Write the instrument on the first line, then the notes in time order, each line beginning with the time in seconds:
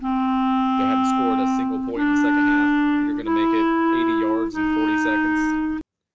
clarinet
0.00 C4
1.94 D4
3.22 E4
4.51 D#4